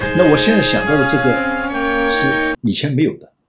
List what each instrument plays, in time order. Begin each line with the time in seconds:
0.00 double bass G#3, viola D#4, oboe G#4, clarinet C5
0.85 double bass C#4, viola C#4, clarinet F5
1.29 double bass C4
1.68 double bass A#3, oboe C#5, clarinet G5
2.14 viola D#4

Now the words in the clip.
那我现在想到的这个是以前没有的，